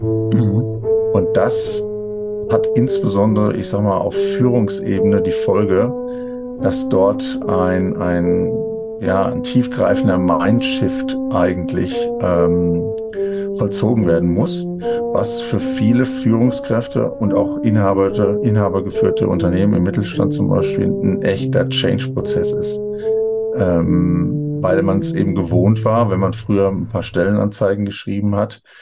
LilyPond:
\new Staff \with { instrumentName = "tuba" } { \time 4/4 \tempo 4 = 73 a,4 a4 gis4 a8 g8 | fis4 g4 a4 b4 | c'4 gis4 a4 b4 | c'2~ c'8 ais8 a4 |
g4 f4 ais4 c'4 | cis'4 d'4 gis4 a8 e8 | f8 d8 g4 c4 gis4 | a4 d4 e4 a,4 | }